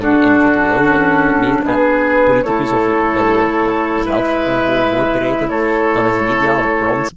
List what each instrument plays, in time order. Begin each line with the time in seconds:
0.00 bassoon D4, clarinet D4, oboe F#4, flute A4
0.83 bassoon C#4
1.65 bassoon B3, oboe G#4, flute B4
2.42 bassoon A3, clarinet E4, oboe A4, flute C#5
4.05 bassoon G#3, oboe B4, flute E5
5.49 bassoon A3, oboe A4, flute C#5